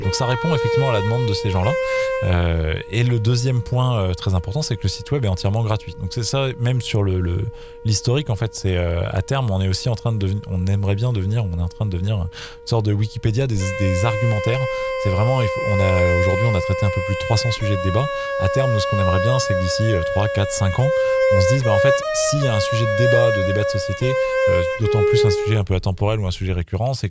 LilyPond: \new Staff \with { instrumentName = "violin" } { \time 4/4 \tempo 4 = 75 ais'2 c''4 ais'4~ | ais'1~ | ais'1~ | ais'1~ |
ais'4 c''2.~ | c''2 cis''2~ | cis''2 c''4 cis''8 dis''8 | cis''2 c''4 gis'4 | }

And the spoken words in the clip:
Donc, ça répond effectivement à la demande de ces gens-là. Euh, et le deuxième point euh, très important, c'est que le site web est entièrement gratuit. Donc, c'est ça, même sur le l'historique, en fait, c'est à terme, on est aussi en train de devenir, on aimerait bien devenir, on est en train de devenir une sorte de Wikipédia des, argumentaires. C'est vraiment, on a aujourd'hui, on a traité un peu plus de 300 sujets de débat. À terme, nous, ce qu'on aimerait bien, c'est que d'ici euh, 3, 4, 5 ans, on se dise, bah, en fait, s'il y a un sujet de débat, de débat de société, euh, d'autant plus un sujet un peu atemporel ou un sujet récurrent, c'est